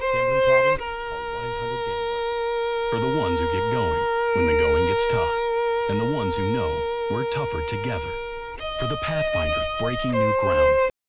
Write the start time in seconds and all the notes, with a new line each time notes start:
0.00 C5
0.78 A#4
8.59 D#5
10.12 C5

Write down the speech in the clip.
Gambling problem? Call 1 800 Gambler. For the ones who get going when the going gets tough, and the ones who know we're tougher together. For the Pathfinders breaking new ground,